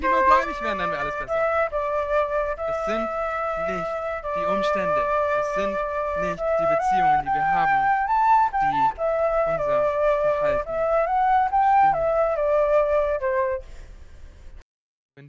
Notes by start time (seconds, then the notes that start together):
0.02 C5
0.41 D5
1.27 E5
1.71 D5
2.56 E5
4.22 D5
6.37 E5
6.79 F#5
7.25 G5
8.07 A5
8.52 G5
8.71 A5
8.97 E5
9.57 D5
10.65 E5
11.06 F#5
11.51 G5
11.93 E5
12.36 D5
13.20 C5